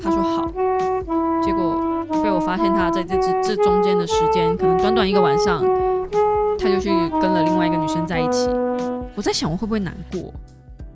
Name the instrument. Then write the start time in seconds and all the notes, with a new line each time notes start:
saxophone
0.00 E4
0.52 F#4
1.04 E4
2.06 D#4
2.54 E4
3.05 F#4
3.54 G#4
4.07 A4
4.56 F#4
5.08 G#4
5.56 F#4
6.11 G#4
6.58 F#4
6.83 E4
7.08 D#4
8.10 B3